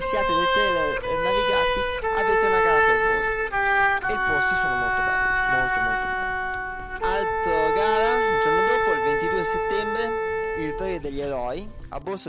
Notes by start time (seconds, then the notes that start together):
0.00 C5
1.01 B4
2.01 A4
3.50 G4
4.01 F#4
7.00 A4